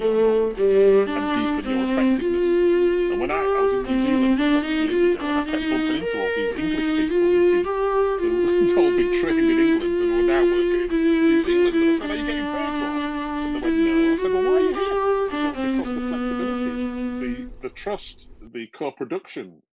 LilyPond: \new Staff \with { instrumentName = "viola" } { \time 4/4 \tempo 4 = 110 a4 g4 d'4 c'4 | f'2 g'4 c'4 | d'8 dis'8 f'8 d'8 dis'4 ais'4 | dis'4 f'4 g'4 f'4~ |
f'4 e'4 f'2 | e'4 f'8 e'8 d'2~ | d'4 e'4 fis'4 g'4 | d'8 c'8 b2. | }